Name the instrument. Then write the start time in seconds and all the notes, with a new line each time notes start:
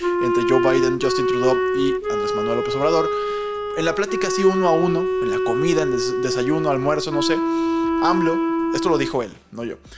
clarinet
0.00 F4
0.98 F#4
2.01 G#4
4.05 F#4
7.08 E4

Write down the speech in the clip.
entre Joe Biden, Justin Trudeau y Andrés Manuel López Obrador. En la plática así uno a uno, en la comida, en desayuno, almuerzo, no sé, AMLO, esto lo dijo él, no yo,